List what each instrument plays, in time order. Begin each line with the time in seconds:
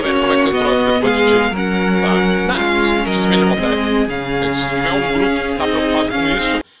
0.00 cello A#3, viola C#4, violin F#4 C#5
0.51 viola B3, cello B3, violin D#5
1.00 cello G#3, violin G#4 F5
1.50 cello F#3, viola C#4, violin A#4
1.56 violin F#5
2.55 cello G#3, violin F4 F5
3.04 cello F#3, violin A#4 D#5
3.56 cello G#3, viola C4, violin G#4
4.08 cello C#3, viola C#4, violin F5
5.09 cello C#4
5.56 cello C4, viola D#4, violin D#5
6.09 cello C#4, viola C#4, violin F5
6.37 cello C4, viola D#4